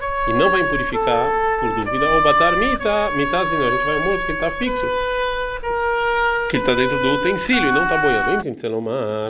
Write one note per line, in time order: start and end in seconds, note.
0.00 0.92 C#5
0.92 1.85 A4
1.85 2.79 D5
2.79 4.65 C#5
4.65 5.59 B4
5.62 6.53 A#4
6.53 7.47 B4
7.51 8.42 F#4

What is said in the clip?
e não vai impurificar por dúvida, ou batar mita, mitazina, a gente vai ao morto que ele está fixo, que ele está dentro do utensílio e não está boiando.